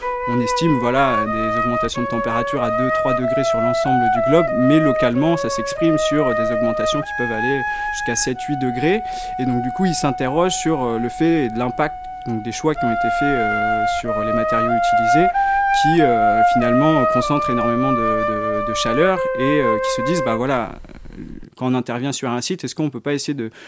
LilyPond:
\new Staff \with { instrumentName = "flute" } { \time 4/4 \tempo 4 = 94 b'4. cis''8 dis''4 cis''4 | dis''4 e''4 fis''8 e''8 dis''4 | cis''4 dis''2 gis''4~ | gis''4 fis''2.~ |
fis''1 | f''2 dis''4 f''4 | g''4 f''4 dis''4 d''4~ | d''2 c''2 | }